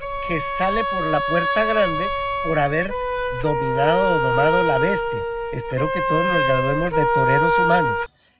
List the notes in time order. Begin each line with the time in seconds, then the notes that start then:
0.00 C#5
2.88 B4
3.44 A#4
5.76 C5
6.91 A#4